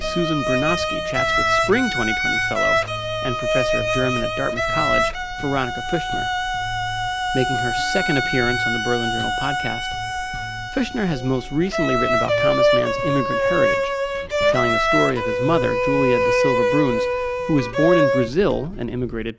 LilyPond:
\new Staff \with { instrumentName = "violin" } { \time 4/4 \tempo 4 = 105 dis''2 e''4 fis''4~ | fis''8 e''8 dis''2. | e''4 fis''2.~ | fis''1~ |
fis''1~ | fis''8 e''4 d''4 cis''4.~ | cis''4 d''8 e''4 b'4.~ | b'2. cis''4 | }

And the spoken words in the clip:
Susan Bernofsky chats with Spring 2020 Fellow and Professor of German at Dartmouth College, Veronika Fuechtner. Making her second appearance on the Berlin Journal podcast, Fuechtner has most recently written about Thomas Mann's immigrant heritage, telling the story of his mother, Julia da Silva Bruhns, who was born in Brazil and immigrated